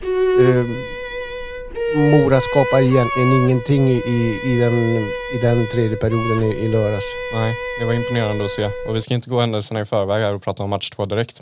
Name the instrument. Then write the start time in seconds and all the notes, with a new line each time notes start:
viola
0.03 F#4
0.55 B4
1.75 A#4
2.31 B4
2.90 C#5
3.50 B4
6.10 C#5
6.42 B4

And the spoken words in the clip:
Eh, Mora skapar egentligen ingenting i, i, i, den, i den tredje perioden i, i lördags. Nej, det var imponerande att se. Och vi ska inte gå händelserna i förväg här och prata om match två direkt